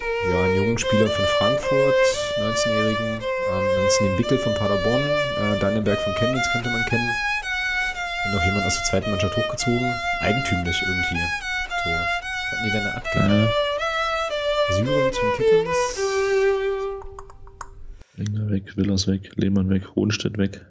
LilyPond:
\new Staff \with { instrumentName = "violin" } { \time 4/4 \tempo 4 = 113 ais'4. c''8 d''4 c''4 | d''2 c''2 | d''2. dis''4 | f''8 fis''8 gis''4 fis''4 f''4~ |
f''4 dis''4 f''2 | fis''4 gis''8 fis''8 f''4 fis''4~ | fis''8 e''8 d''4 e''4 d''4 | c''8 b'8 a'8 b'8 g'2 | }